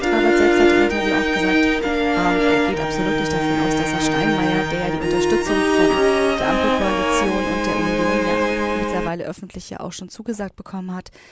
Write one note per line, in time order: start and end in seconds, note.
0.00 0.89 D4
0.00 0.91 F4
0.00 5.47 A#4
0.00 0.89 F5
0.89 1.80 D#4
0.89 1.82 D#4
0.89 1.80 G5
1.82 2.75 A#3
1.82 2.72 D4
1.82 2.73 F5
2.72 5.45 D#3
2.72 5.00 D#4
2.72 5.01 G5
5.01 5.45 F4
5.01 6.37 A#5
5.45 5.91 D#4
5.45 6.35 G4
5.45 6.82 D#5
5.93 6.38 C#4
6.38 6.81 C4
6.38 9.09 D#4
6.38 9.09 G#5
6.81 7.27 A#3
6.81 7.27 C#5
7.27 9.09 G#3
7.27 9.09 C5